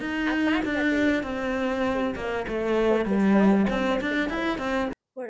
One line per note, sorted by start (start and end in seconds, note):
0.00 0.61 D#4
0.65 1.22 D4
1.22 2.14 C4
2.15 2.45 A#3
2.47 3.05 A3
3.05 3.66 G3
3.69 4.00 C4
4.01 4.29 D4
4.29 4.58 E4
4.58 4.88 C4